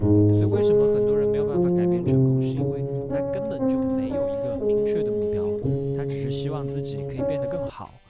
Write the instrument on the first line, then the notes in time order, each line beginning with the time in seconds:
tuba
0.00 G#2
0.51 G#3
1.52 F3
2.05 C3
2.57 C#3
3.09 C#4
3.58 C4
4.10 C#4
4.59 G#3
5.63 C#3
7.17 C#4